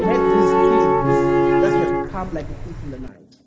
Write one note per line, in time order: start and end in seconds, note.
0.00 1.03 F#3
0.00 2.08 C#4
0.00 1.05 F#4
0.00 1.03 A4
1.03 2.06 C#3
1.03 2.08 F4
1.03 2.08 G#4